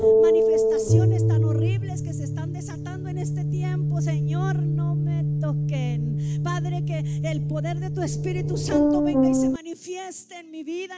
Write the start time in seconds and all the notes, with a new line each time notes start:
0.00 A3
0.87 A2
1.74 D3
8.71 D4
9.12 C4